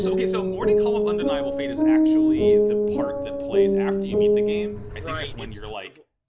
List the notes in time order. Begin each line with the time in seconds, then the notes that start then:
0.00 F#3
0.63 G#3
1.21 C#4
1.77 D#4
2.38 G#3
2.95 C#4
3.52 G3
4.11 G#3